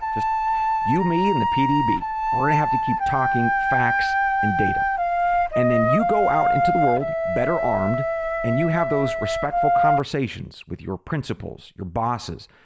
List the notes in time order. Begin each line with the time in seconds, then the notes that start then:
0.00 A5
0.99 A#5
2.00 A5
2.99 G5
4.97 F5
5.50 D#5
5.99 F5
7.00 E5
9.50 F5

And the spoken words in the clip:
Just you, me, and the PDB. We're going to have to keep talking facts and data. And then you go out into the world better armed and you have those respectful conversations with your principals, your bosses,